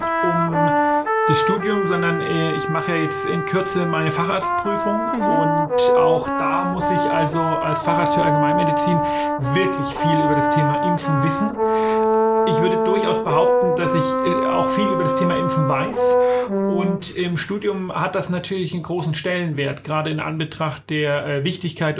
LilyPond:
\new Staff \with { instrumentName = "trombone" } { \time 4/4 \tempo 4 = 113 e'4 d'4 a'4 g'4~ | g'1~ | g'16 f'8 e'4 d'4 b4 cis'16~ | cis'8. d'4 e'4 d'4~ d'16~ |
d'4.~ d'16 cis'4 d'4~ d'16~ | d'8. cis'4 a2~ a16~ | a4 b4 c'2~ | c'2 b4 g4 | }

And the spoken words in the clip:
um das Studium, sondern äh, ich mache ja jetzt in Kürze meine Facharztprüfung mhm. und auch da muss ich also als Facharzt für Allgemeinmedizin wirklich viel über das Thema Impfen wissen. Ich würde durchaus behaupten, dass ich äh, auch viel über das Thema Impfen weiß und im Studium hat das natürlich einen großen Stellenwert, gerade in Anbetracht der äh, Wichtigkeit